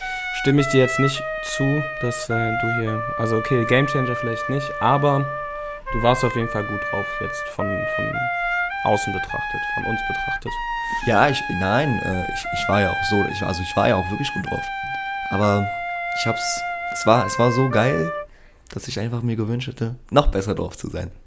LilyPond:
\new Staff \with { instrumentName = "trumpet" } { \time 4/4 \tempo 4 = 105 fis''4 e''4 dis''2 | f''4 d''2.~ | d''2~ d''16 c''4 d''8.~ | d''4~ d''16 dis''4 f''4 g''8.~ |
g''16 gis''4 g''4 ais''4 gis''8.~ | gis''4~ gis''16 g''8 f''8 g''4 gis''8.~ | gis''4~ gis''16 g''4.~ g''16 f''4~ | f''2 c''4 d''4 | }